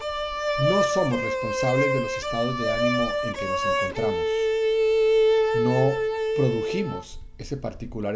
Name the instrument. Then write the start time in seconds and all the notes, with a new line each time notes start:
violin
0.00 D5
1.10 C5
2.21 D5
3.35 C#5
3.94 A4